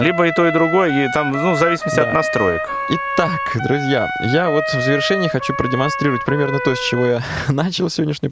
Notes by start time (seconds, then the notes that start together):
0.00 E5
0.86 F#5
1.33 E5
1.80 D#5
2.66 C#5
3.58 F#5
4.45 D#5
5.39 C#5
6.26 B4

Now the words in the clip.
Либо и то, и другое, и там, ну, в зависимости Да. от настроек. Итак, друзья, я вот в завершении хочу продемонстрировать примерно то, с чего я начал сегодняшнюю